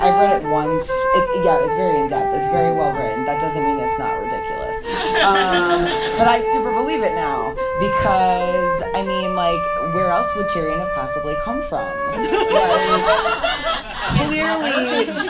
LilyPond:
\new Staff \with { instrumentName = "flute" } { \time 4/4 \tempo 4 = 143 g'4 a'8 b'8 c''4 b'4 | a'4 g'2 a'4~ | a'2.~ a'8 ais'8 | a'8 g'8 f'4 a'2~ |
a'2 c''4. ais'8 | c''4 ais'8 c''8 d''2~ | d''1 | cis''4 a'2. | }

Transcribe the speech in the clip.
I've read it once. It, yeah, it's very in depth. It's very well written. That doesn't mean it's not ridiculous. Um, but I super believe it now because I mean, like, where else would Tyrion have possibly come from? Like, clearly,